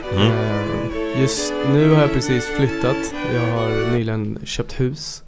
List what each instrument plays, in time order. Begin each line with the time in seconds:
0.00 cello B3, viola F#4, violin B4 D5
0.45 cello G#3, viola E4
0.89 cello A3, violin A4 C#5
1.35 cello B3, viola D4, violin G#4 D5
1.77 cello C#4, viola E4, violin A4 E5
2.20 cello D4, viola D4, violin F#5
2.66 cello C#4, viola E4, violin A5
3.10 cello B3, viola D4, violin B4 G5
3.31 viola E4, violin C#5
3.54 viola F#4, violin D5 F#5
3.78 cello A3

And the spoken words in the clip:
Mm. Eh, just nu har jag precis flyttat. Jag har nyligen köpt hus.